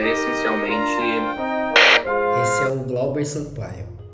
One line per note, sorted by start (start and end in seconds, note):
0.00 0.69 D#4
0.00 0.67 G4
0.00 1.37 A#4
0.00 0.70 D#5
0.68 1.37 D4
0.68 1.36 F4
0.68 1.00 A#5
1.00 2.02 G5
1.37 1.71 C4
1.37 2.05 D#4
1.37 1.71 D#5
1.71 2.05 A#3
1.71 2.03 D5
2.03 2.70 G#3
2.03 2.70 F4
2.03 2.70 C5
2.03 2.70 F5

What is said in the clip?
é essencialmente... Esse é o Glauber Sampaio.